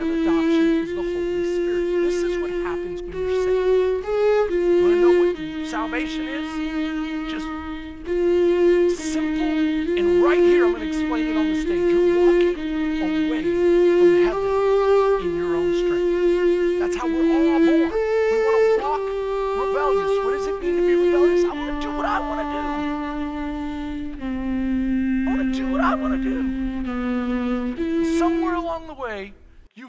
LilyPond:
\new Staff \with { instrumentName = "viola" } { \time 4/4 \tempo 4 = 67 e'4 f'2~ f'8 fis'8~ | fis'8 gis'8 f'4 dis'2~ | dis'4 f'4 dis'4 f'4 | dis'4 f'4 dis'4 f'4 |
g'4 f'2 e'4 | a'4 g'2 f'4 | d'2. c'4~ | c'2 b4 e'4 | }